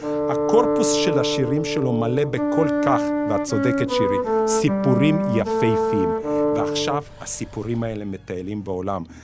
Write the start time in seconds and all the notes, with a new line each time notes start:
0.00 D3
2.35 D4
3.48 C#4
3.87 B3
4.23 A3
4.66 G3
5.44 A3
6.22 D3